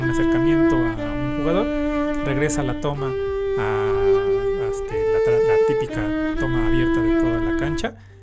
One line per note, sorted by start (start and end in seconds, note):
0.00 0.96 E4
0.96 2.93 D4
2.96 4.89 G4
4.89 5.87 A4
5.88 6.35 D#4
6.35 7.83 E4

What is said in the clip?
un acercamiento a un jugador, regresa la toma a, este, la, típica toma abierta de toda la cancha